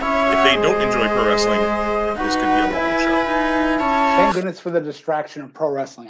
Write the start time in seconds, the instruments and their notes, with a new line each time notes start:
0.00 cello C#4, trombone E4, viola C#5, flute E5
0.28 trombone F#4
0.52 cello G#3, trombone G#4, viola C5, flute D#5
2.15 cello D#4, trombone F#4, viola B4, flute F#5
2.71 trombone E4, cello E4, flute G#5
3.26 cello D#4
3.78 cello C#4, viola C#5, flute A5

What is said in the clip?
if they don't enjoy pro wrestling, this could be a long show. Thank goodness for the distraction of pro wrestling.